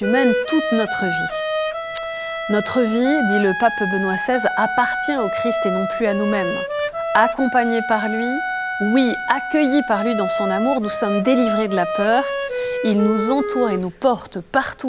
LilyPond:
\new Staff \with { instrumentName = "clarinet" } { \time 4/4 \tempo 4 = 139 b'4 dis''4 fis''4 dis''4 | e''2. fis''4 | gis''2 fis''2 | e''2 cis''4. d''8 |
e''4 fis''2.~ | fis''2. e''4~ | e''4 dis''4 e''4 dis''4 | cis''4 b'4 a'4 gis'4 | }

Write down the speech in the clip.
humaine, toute notre vie. Notre vie, dit le pape Benoît XVI, appartient au Christ et non plus à nous-mêmes. Accompagnés par lui, oui, accueillis par lui dans son amour, nous sommes délivrés de la peur. Il nous entoure et nous porte partout